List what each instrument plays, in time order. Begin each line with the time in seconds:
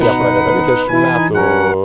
0.00 tuba B2, saxophone D#4 B4, trumpet F#5
0.45 tuba B3
0.87 tuba E3, saxophone E4, trumpet G#5
1.12 saxophone D#4
1.31 tuba F#3, saxophone C#4 A#4, trumpet F#5